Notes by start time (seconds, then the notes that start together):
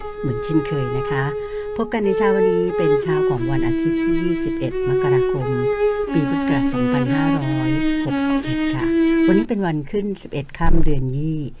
0.00 G#4
2.04 A4
2.68 G#4
3.03 F#4
3.39 E4
4.71 F#4
5.41 G#4
6.07 C#4
6.72 B3
7.05 C#4
7.41 D#4
8.07 C#4
8.43 D#4
8.80 E4